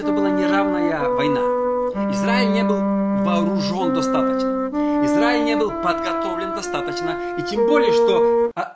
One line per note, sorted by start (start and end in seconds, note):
0.00 0.94 D4
0.97 1.90 B3
1.93 3.77 G3
3.77 4.71 C4
4.71 5.65 D4
5.67 6.61 E4
6.61 7.55 F4
7.55 8.48 A#3